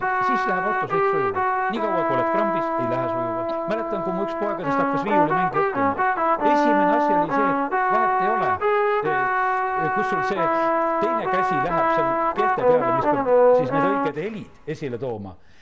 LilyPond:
\new Staff \with { instrumentName = "trombone" } { \time 4/4 \tempo 4 = 136 fis'2 g'4 fis'4 | e'1~ | e'2~ e'8 cis'4 d'8 | fis'8 g'8 cis'8 fis'8 e'8 d'4.~ |
d'8 cis'4 fis'2 gis'8~ | gis'8 fis'2. e'8~ | e'4. fis'4 e'4. | fis'8 b8 e'8 d'16 cis'16 b4 cis'4 | }